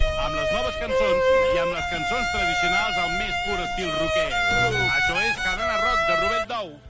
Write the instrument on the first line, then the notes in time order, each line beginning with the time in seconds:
violin
0.00 D#5
0.88 C5
1.75 F5
3.83 D#5
4.30 F5
4.71 F#5
5.14 G#5
5.37 F#5
5.58 E5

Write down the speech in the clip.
amb les noves cançons i amb les cançons tradicionals al més pur estil rocker. Això és Harana Rock de Rovell Dou.